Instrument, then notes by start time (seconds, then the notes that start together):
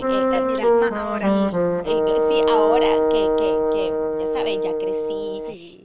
bassoon
0.00 C4
0.61 A#3
0.89 G#3
1.21 G3
1.51 F3
1.84 D#3